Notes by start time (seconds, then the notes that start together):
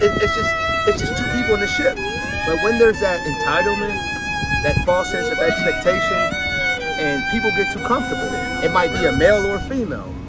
0.00 E5
0.99 F#5
1.96 G#5
2.93 A5
3.88 G#5
4.87 F#5
5.85 E5
6.31 F#5
6.79 G5
7.76 F#5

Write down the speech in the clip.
it's just it's just two people in the ship. But when there's that entitlement, that false sense of expectation, and people get too comfortable, it might be a male or a female,